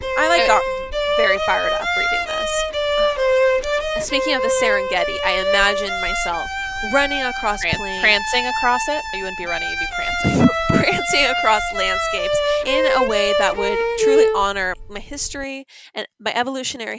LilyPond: \new Staff \with { instrumentName = "violin" } { \time 4/4 \tempo 4 = 133 c''2 d''4 dis''4 | f''4 dis''4 d''4 c''4 | d''8 dis''8 c''2 d''4~ | d''4 f''4 g''2~ |
g''4 a''2.~ | a''4 g''4 f''4 e''4 | f''2 e''4 d''4 | c''4 d''4 ais'4 a'4 | }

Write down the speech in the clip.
I like got very fired up reading this. Speaking of the Serengeti, I imagined myself running across Pran- plains, prancing across it. You wouldn't be running; you'd be prancing. prancing across landscapes in a way that would truly honor my history and my evolutionary